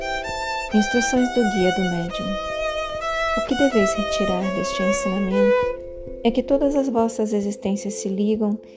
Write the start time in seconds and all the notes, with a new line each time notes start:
0.00 G5
0.23 A5
0.71 G5
1.16 F#5
2.10 D#5
3.00 E5
3.50 F#5
3.72 E5
3.94 D#5
4.42 C#5
5.30 B4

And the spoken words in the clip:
Instruções do Guia do Médium. O que deveis retirar deste ensinamento é que todas as vossas existências se ligam